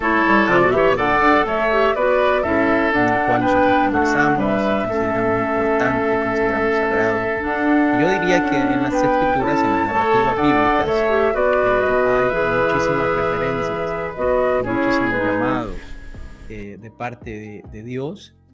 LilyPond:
<<
  \new Staff \with { instrumentName = "flute" } { \time 4/4 \tempo 4 = 123 cis''4 d''8 e''8 fis''4 e''4 | d''4 e''4 fis''4 g''4 | fis''4 e''2.~ | e''2.~ e''16 fis''8.~ |
fis''2~ fis''16 g''4 a''8.~ | a''4~ a''16 fis''4 e''4 d''8.~ | d''16 dis''4 e''2~ e''8.~ | e''4 dis''4 cis''4 b'4 | }
  \new Staff \with { instrumentName = "oboe" } { \time 4/4 a'4. cis''8 d''4 cis''4 | b'4 a'2 b'4 | fis'4 b'4 a'2~ | a'1~ |
a'2~ a'16 b'4 a'8.~ | a'16 cis''4 d''4 cis''4 b'8.~ | b'1~ | b'2 gis'2 | }
  \new Staff \with { instrumentName = "clarinet" } { \time 4/4 e'4 f'16 fis'16 g'8 a'4. g'8 | fis'4 e'4 d'2~ | d'2 cis'2~ | cis'2.~ cis'16 d'8.~ |
d'2.~ d'16 e'8.~ | e'16 a'2~ a'8 g'8 fis'8.~ | fis'4~ fis'16 gis'2~ gis'8.~ | gis'4 fis'4 e'4 dis'4 | }
  \new Staff \with { instrumentName = "bassoon" } { \time 4/4 a8 g8 f8 e8 d8 d'8 a4 | b4 cis'4 d'4 b4 | a4 g4 a2~ | a2.~ a16 d'8.~ |
d'4~ d'16 cis'4 b4 cis'8.~ | cis'16 a4 d'4 a4 b8.~ | b16 b,4 e2~ e8.~ | e4 b4 cis'4 gis4 | }
>>